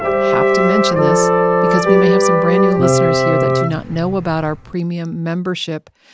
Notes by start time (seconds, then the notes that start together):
0.00 G3 G4 C5 E5
0.94 F3 A4 D5
1.83 G3 G4 B4
2.77 C3 C5 E5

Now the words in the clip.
have to mention this because we may have some brand new listeners here that do not know about our premium membership